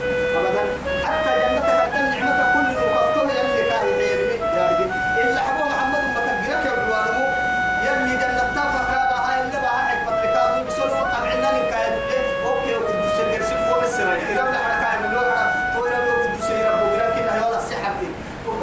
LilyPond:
\new Staff \with { instrumentName = "clarinet" } { \time 4/4 \tempo 4 = 110 b'4. cis''8 dis''4 e''8 gis''8 | fis''4 dis''4 cis''4 b'4 | e''4 fis''4 gis''2 | fis''1~ |
fis''4. gis''4 e''4 dis''8 | e''16 fis''16 dis''4 cis''2 dis''8~ | dis''8 e''4 fis''8 gis''16 fis''16 gis''4 fis''8~ | fis''4 gis''4 e''2 | }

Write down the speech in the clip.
أبدا. حتى جنتك الدم نعمتك كل المكفتوه يلي كاهي حيرمي يا رجل إلا حبوه محمد متقرك يا عدوانمو يلي جنة تافا كابا هاي اللي بها حكمة لكادو بسلو أمعنا نكايد اللي أوكي وقد بسجر سفو مصر. إذا ولا حدا كايد اللي حدا طويرا وقد بسجر ربو قران كنا يولا السحب دي.